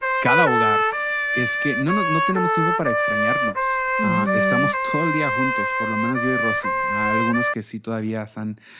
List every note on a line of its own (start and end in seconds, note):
0.01 0.24 C5
0.24 0.46 B4
0.46 0.91 A4
0.91 1.86 D5
1.87 2.34 C#5
2.35 2.82 A4
2.83 3.54 D5
3.55 4.26 C5
4.26 4.73 D5
4.73 6.14 C5
6.14 6.61 D5
6.63 7.33 C5
7.33 7.54 D5